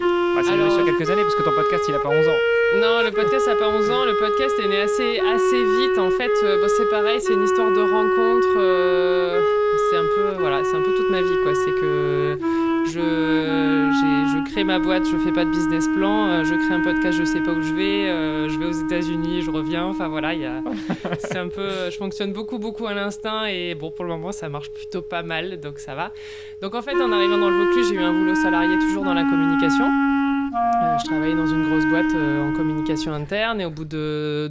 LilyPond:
\new Staff \with { instrumentName = "clarinet" } { \time 4/4 \tempo 4 = 58 f'4 gis'4 ais'4 gis'4~ | gis'4 fis'4 gis'4 fis'4~ | fis'4 gis'4 fis'2 | e'8 dis'8 cis'4 dis'2~ |
dis'1~ | dis'16 gis'2.~ gis'8.~ | gis'2 f'4 dis'4 | cis'4. ais8 dis'2 | }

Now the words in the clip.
Bah, ça Alors- sur quelques années parce que ton podcast, il a pas 11 ans. Non, le podcast n'a pas 11 ans. Le podcast est né assez, assez vite. En fait, euh, bon, c'est pareil, c'est une histoire de rencontre. euh, c'est un peu, voilà, c'est un peu toute ma vie, quoi. C'est que je, je crée ma boîte, je fais pas de business plan, euh, je crée un podcast, je sais pas où je vais, euh, je vais aux États-Unis, je reviens. Enfin voilà, il y a, c'est un peu, je fonctionne beaucoup, beaucoup à l'instinct et bon, pour le moment, ça marche plutôt pas mal, donc ça va. Donc en fait, en arrivant dans le Vaucluse, j'ai eu un boulot salarié toujours dans la communication. Euh, je travaillais dans une grosse boîte euh, en communication interne et au bout de